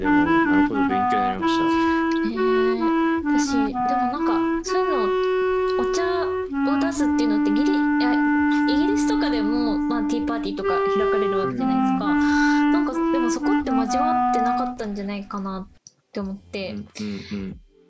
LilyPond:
\new Staff \with { instrumentName = "clarinet" } { \time 4/4 \tempo 4 = 130 d'8 e'8 d'8 cis'8 b4 e'4~ | e'4 fis'4 e'4 d'8 cis'8 | b4 e'4 fis'2~ | fis'2 cis'4 d'4~ |
d'1~ | d'2. g'4~ | g'4 c'4 d'2 | e'4 d'8 c'8 b2 | }